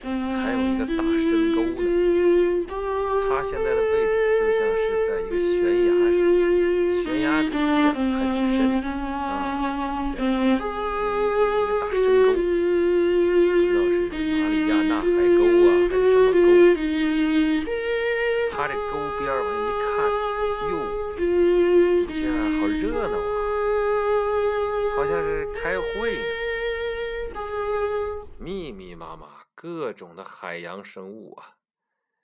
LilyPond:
\new Staff \with { instrumentName = "viola" } { \time 4/4 \tempo 4 = 68 c'4 e'4 f'4 g'4 | a'2 f'2 | dis'8 d'8 c'4 cis'4. c'8 | gis'4. fis'8 f'2 |
dis'4 f'4 fis'8 f'8 dis'4 | ais'4 gis'2. | f'4 dis'4 gis'2~ | gis'4 ais'2 gis'4 | }